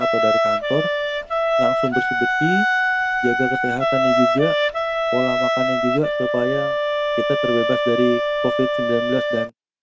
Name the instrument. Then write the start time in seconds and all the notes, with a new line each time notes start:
clarinet
0.00 E5
0.61 D5
1.29 E5
1.91 F#5
3.79 E5
4.39 D5
4.73 E5
6.02 D5